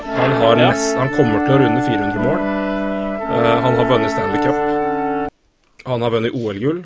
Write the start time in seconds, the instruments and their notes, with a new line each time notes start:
0.00 bassoon A3, clarinet C#4, oboe A4, flute E5
1.08 clarinet D4, bassoon D4, flute F#5
2.14 bassoon G3, oboe B4, flute E5
3.19 bassoon A3, clarinet C#4, oboe A4
4.25 bassoon D3, clarinet D4, flute F#5
4.79 clarinet C#4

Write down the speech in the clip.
Han, har Ja. nest, han kommer til å runde 400 mål. Uh, han har vunnet Stanley Cup. Han har vunnet OL-gull.